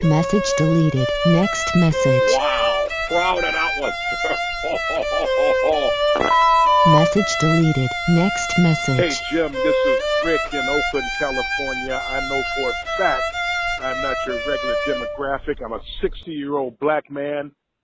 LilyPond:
\new Staff \with { instrumentName = "violin" } { \time 4/4 \tempo 4 = 126 cis''2 d''4 e''4 | c''4 d''4 e''8 f''8 g''4 | f''2 e''8 d''8 c''4 | d''4 e''4 d''4 e''4 |
f''1 | c''4 d''8 e''8 f''4 g''4~ | g''4 f''2 e''4 | f''4 e''4 d''2 | }